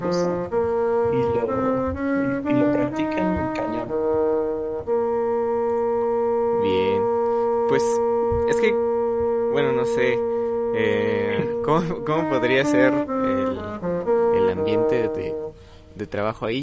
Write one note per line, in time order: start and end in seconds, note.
0.00 0.48 F3
0.50 1.46 A#3
1.46 1.93 C4
1.93 2.42 C#4
2.43 2.90 D4
2.90 3.87 D#4
3.87 4.84 D#3
4.85 12.11 A#3
12.11 12.59 D#4
12.61 13.06 D4
13.06 13.55 C4
13.55 13.79 G#3
13.81 14.04 F3
14.04 14.52 A#3
14.54 15.51 D#3